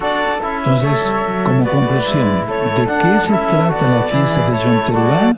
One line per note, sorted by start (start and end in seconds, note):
0.00 0.39 D4
0.00 0.39 F#4
0.00 0.61 A4
0.00 0.42 D5
0.42 0.80 C#4
0.42 0.83 E4
0.42 1.63 E5
0.63 0.81 B4
0.80 1.01 A3
0.80 1.64 A4
0.80 1.63 C#5
1.03 1.24 G3
1.26 1.61 F#3
1.61 1.82 B3
1.61 2.05 F#4
1.61 2.47 B4
1.61 2.45 D5
1.84 2.04 A3
2.05 2.47 G#3
2.05 2.85 E4
2.47 2.88 A3
2.47 4.10 A4
2.47 2.87 C#5
2.85 3.27 D4
2.85 3.29 D4
2.85 3.28 F#5
3.28 3.70 C#4
3.28 3.68 E4
3.28 3.71 E5
3.68 4.11 B3
3.68 4.09 F#4
3.68 4.51 D5
4.10 4.52 E3
4.10 4.92 E4
4.10 4.51 G#4
4.51 4.93 A3
4.51 5.32 A4
4.51 4.93 C#5
4.93 5.14 G#3
4.93 5.32 F#4
4.93 5.32 D5
5.17 5.32 F#3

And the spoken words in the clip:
Entonces, como conclusión, ¿de qué se trata la fiesta de Yom